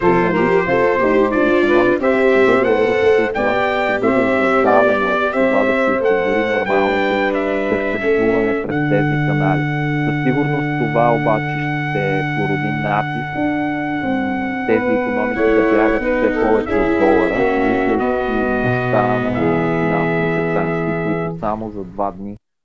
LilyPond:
<<
  \new Staff \with { instrumentName = "trumpet" } { \time 4/4 \tempo 4 = 90 c''2 d''4 e''4 | fis''4 g''4 e''4 d''4 | e''4 fis''4 g''4 e''4~ | e''4 fis''2.~ |
fis''1~ | fis''1~ | fis''4 e''2 dis''4~ | dis''4 e''2. | }
  \new Staff \with { instrumentName = "saxophone" } { \time 4/4 a'8 ais'8 c''4. b'8 c''4~ | c''4 d''4 c''4 d''4 | c''2 b'2 | a'1~ |
a'1~ | a'2 b'4 cis''4 | b'8 a'8 gis'4 fis'2~ | fis'4 gis'2. | }
  \new Staff \with { instrumentName = "viola" } { \time 4/4 f'8 g'8 a'8 g'8 f'4 g'4 | a'4 g'2.~ | g'4 a'4 d'2 | cis'4 d'2.~ |
d'1~ | d'2. e'4 | dis'4 e'4 cis'4 b4~ | b1 | }
  \new Staff \with { instrumentName = "tuba" } { \time 4/4 f4 f'8 dis'8 d'4 c'4 | b8 a8 b4 c'4 b4 | c'4 a4 g2 | a4 d2.~ |
d1 | d'4 c'4 b4 a4 | b4 cis'4 ais4 b4 | b,4 e2. | }
>>